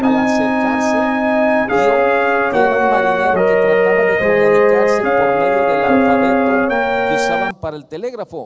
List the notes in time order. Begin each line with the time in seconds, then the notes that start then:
0.00 C4 D#4 D#5 G#5
1.68 C#4 G#4 C#5 F5
2.52 A#3 F#4 F#5
3.32 F#3 A#4 D#5
4.18 G#3 G#4 C5
5.02 C#4 C#5 F5
5.87 C4
6.69 A#3 A#4 G5